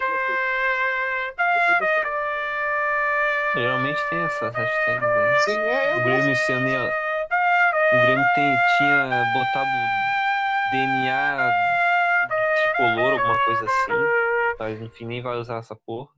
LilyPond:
\new Staff \with { instrumentName = "trumpet" } { \time 4/4 \tempo 4 = 132 c''2. f''4 | dis''8 d''2.~ d''8~ | d''2 dis''4 d''4 | dis''1 |
f''4 dis''4 f''2 | g''1~ | g''4 f''2 dis''4 | f''8 dis''8 cis''4 c''8 ais'4. | }